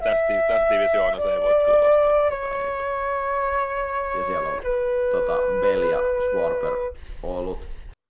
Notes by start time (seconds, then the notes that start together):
0.00 E5
1.16 D5
2.30 C#5
4.63 B4